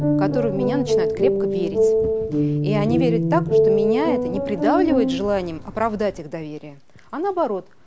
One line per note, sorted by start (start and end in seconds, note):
0.00 0.29 D4
0.30 0.58 C#4
0.58 0.87 B3
0.87 1.15 A3
1.18 1.73 G3
1.73 2.29 A3
2.29 2.87 D3
2.88 3.46 E3
3.49 4.04 A3
4.04 4.33 B3
4.33 4.58 C#4
4.58 4.87 D4
4.88 5.17 C4